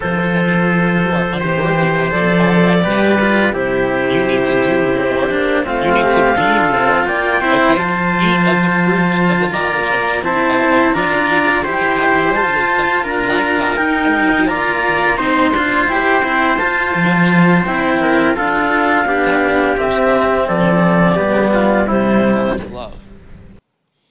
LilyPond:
<<
  \new Staff \with { instrumentName = "clarinet" } { \time 4/4 \tempo 4 = 85 c''2. d''4~ | d''4 c''2. | f''2 g''4 a''4~ | a''4. ais''4 a''4 ais''8~ |
ais''8 g''4 a''4 ais''4 g''8~ | g''8 ais''4 c'''4 g''4 a''8~ | a''4 g''4 f''2 | e''4 d''2 c''4 | }
  \new Staff \with { instrumentName = "trumpet" } { \time 4/4 a'2 c''2 | b'4 g'2. | f'8 g'8 a'4 d''8 c''4.~ | c''4. d''4 c''4 d''8~ |
d''8 c''2 ais'4.~ | ais'8 d''4 c''2~ c''8~ | c''4. ais'8 a'4 g'4~ | g'4 a'4 g'8 f'8 e'4 | }
  \new Staff \with { instrumentName = "cello" } { \time 4/4 f'2 g'4 a'4 | g'8 f'8 e'2~ e'8 d'8 | c'4 f'4. e'8 f'4~ | f'2~ f'8 e'4 f'8~ |
f'8 g'4 f'2 dis'8~ | dis'8 f'4 dis'8 f'8 g'8 e'8 f'8~ | f'4 e'4 f'4 d'4 | c'2 b4 g4 | }
  \new Staff \with { instrumentName = "cello" } { \time 4/4 f2 e4 f4 | g4 c2 c'8 ais8 | a4 d'8 c'8 ais8 c'8 f4~ | f4. ais4 c'4 d'8~ |
d'8 e'4 f'4 d'4 dis'8~ | dis'8 ais4 c'8 d'8 e'8 c'8 f'8 | f4 c'4 d'4 b4 | c'4 f4 g4 c4 | }
>>